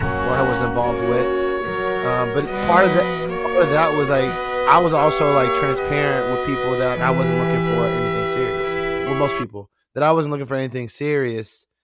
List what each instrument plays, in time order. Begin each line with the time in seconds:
0.00 double bass F#3, horn A#3, viola C#4, oboe F#4
0.81 double bass A#3, horn C#4, viola F#4, oboe C#5
1.63 double bass F#3, horn F#4, viola A#4
2.45 double bass B3, oboe D#5
2.51 viola B4
3.27 double bass A#3, viola C#5, oboe C#5
4.11 double bass B3, viola B4, oboe D#5
4.92 horn G4, viola C#5, oboe E5
5.34 double bass A#3
5.73 double bass B3, viola B4, oboe D#5
6.15 horn F#4
6.96 double bass E3, horn G4, oboe E5
8.63 double bass E4
9.05 viola C#5